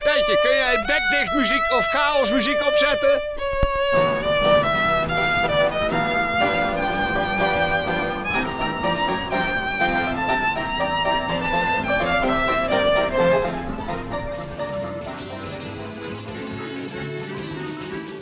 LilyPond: \new Staff \with { instrumentName = "violin" } { \time 4/4 \tempo 4 = 142 d''4. e''8 fis''4 e''4~ | e''4 d''2. | cis''2 d''4 e''4 | f''4 d''8 dis''8 f''2 |
g''2.~ g''8 gis''8 | ais''2 g''2 | a''4 ais''2 a''4 | g''8 f''8 e''4 d''4 c''4 | }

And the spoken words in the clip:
Tijdje, kun jij bekdicht muziek of chaos muziek opzetten?